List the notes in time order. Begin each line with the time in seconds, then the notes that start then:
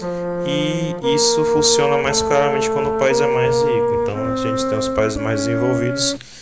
0.00 F3
1.01 A#3
2.05 A3
3.08 A#3
4.13 C4
5.14 C#4